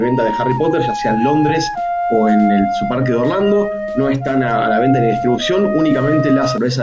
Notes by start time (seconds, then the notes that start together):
0.00 A#5
0.58 G#5
1.75 F5
2.95 D#5
4.19 F5
5.39 D#5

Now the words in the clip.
venta de Harry Potter, ya sea en Londres o en el, su parque de Orlando. No están a, a la venta ni distribución, únicamente la cerveza